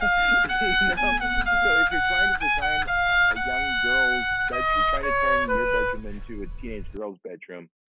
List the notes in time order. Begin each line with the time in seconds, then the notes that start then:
0.00 F5
0.48 F#5
0.96 G#5
1.20 F#5
1.45 F5
1.90 F#5
2.40 G#5
2.61 F#5
2.87 F5
3.35 F#5
4.52 D#5
5.01 C#5
5.47 B4